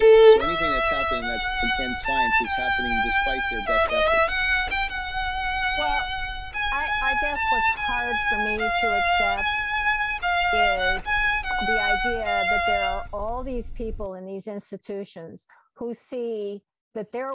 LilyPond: \new Staff \with { instrumentName = "violin" } { \time 4/4 \tempo 4 = 147 a'4 e''2 fis''4~ | fis''4 a''4 g''2~ | g''4 e''8 dis''8 e''8 fis''4 g''8 | fis''1 |
gis''2 a''4 gis''4~ | gis''4 f''2 gis''4~ | gis''4 f''4. fis''8 gis''4 | fis''2 f''2 | }